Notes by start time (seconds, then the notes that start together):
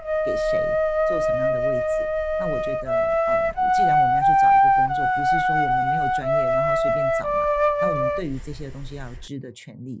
0.00 D#5
2.84 E5
3.54 F#5
4.20 G5
4.87 F#5
6.21 E5
7.22 D5